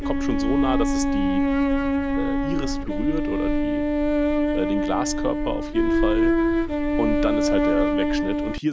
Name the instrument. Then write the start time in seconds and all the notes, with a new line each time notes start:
viola
0.00 C#4
2.87 D4
5.73 E4
6.68 D4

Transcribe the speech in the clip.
kommt schon so nah, dass es die äh, Iris berührt oder die, äh, den Glaskörper auf jeden Fall. Und dann ist halt der Wegschnitt. Und hier